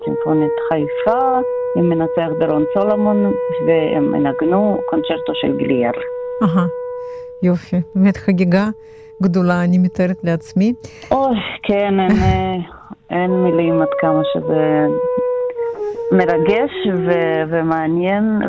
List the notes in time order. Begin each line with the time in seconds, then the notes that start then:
0.00 A#4
0.78 B4
7.62 A4
13.26 B4
13.64 C#5
14.41 B4
15.55 A#4
15.75 G#4
15.95 A#4
16.71 F#4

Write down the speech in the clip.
סימפונית חיפה, עם מנצח דרון סולומון, והם ינגנו קונצ'רטו של גליאר. אהה, יופי. באמת חגיגה גדולה, אני מתארת לעצמי. אוי, כן, אין, אין מילים עד כמה שזה מרגש ו- ומעניין